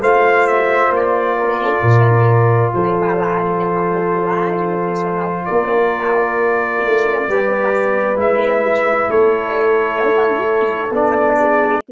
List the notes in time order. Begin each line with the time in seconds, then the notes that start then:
0.00 A3 F4 C5 F5
0.47 E5
0.90 A#3 D5
1.37 A#4
1.63 A4
1.81 A#2 A#4
2.73 F3 A4 C5
5.45 A#3 A#4 D5
6.84 A3
7.28 G3 G4 B4
8.16 G#3 E4 E5
9.09 A3 A4 C#5
10.90 B3 D4 D5
11.38 G#4